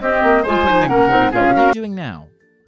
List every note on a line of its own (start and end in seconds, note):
0.00 0.22 C4
0.00 0.45 C4
0.00 0.42 G4
0.00 0.44 D#5
0.22 0.44 A#3
0.42 0.67 G#3
0.42 0.66 F4
0.42 0.86 C5
0.42 0.87 G#5
0.66 0.88 F3
0.66 0.87 D#4
0.87 1.10 A#3
0.87 1.08 C#4
0.87 1.31 A#4
0.87 1.31 F#5
1.08 1.32 C4
1.08 1.30 D#4
1.31 1.73 C#4
1.31 1.53 F4
1.31 1.53 G#4
1.31 1.73 F5
1.53 1.73 F#4
1.53 1.73 A#4